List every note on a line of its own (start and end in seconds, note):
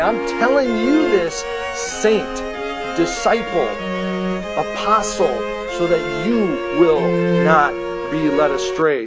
0.00 0.62 A#3
0.00 0.62 C#4
0.00 0.64 F4
0.00 0.63 A#4
0.63 1.24 A3
0.63 1.26 F4
0.63 1.25 C5
0.63 1.26 F5
1.24 1.87 A#3
1.24 1.89 A#4
1.24 1.88 C#5
1.24 2.52 F#5
1.89 2.53 C4
1.89 3.15 G#4
1.89 3.15 D#5
2.52 2.81 C#4
2.52 3.78 F5
2.81 3.13 C4
3.13 3.44 A#3
3.13 4.41 A#4
3.13 4.41 C#5
3.48 3.79 G#3
3.78 4.42 F#3
3.78 5.67 D#5
4.42 5.68 G#3
4.42 5.68 G#4
4.42 6.63 C5
5.67 6.31 A3
5.67 8.19 F4
5.67 6.30 F5
6.31 6.96 A#3
6.31 6.94 C#5
6.64 6.94 A#4
6.94 7.57 F3
6.94 7.58 A4
6.94 7.58 C5
7.57 8.82 A#3
7.57 8.82 A#4
7.57 8.82 C#5
8.19 8.82 F#4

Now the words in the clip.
I'm telling you this, saint, disciple, apostle so that you will not be led astray.